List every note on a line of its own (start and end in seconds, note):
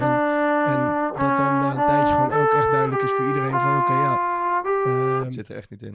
0.00 1.14 D4
1.17 1.76 C#4
1.76 2.30 D4
2.30 2.89 A4
2.91 3.50 G4
3.51 4.64 F4
4.64 5.22 G4